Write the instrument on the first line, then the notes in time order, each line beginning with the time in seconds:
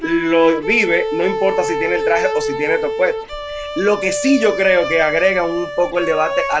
violin
0.00 E4
0.62 A4
3.28 D5
5.95 C#5